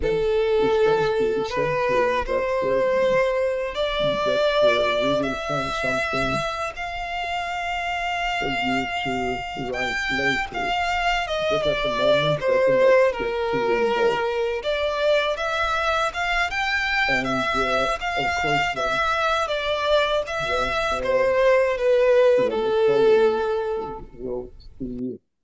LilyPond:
\new Staff \with { instrumentName = "violin" } { \time 4/4 \tempo 4 = 80 a'2 b'4 c''4~ | c''4 d''2 e''4~ | e''4 f''2.~ | f''4 g''4 f''4 dis''8 d''8~ |
d''8 c''4 ais'2 d''8~ | d''8 e''4 f''8 g''4 e''4 | f''4 e''4 d''4 e''4 | c''4 b'4 a'2 | }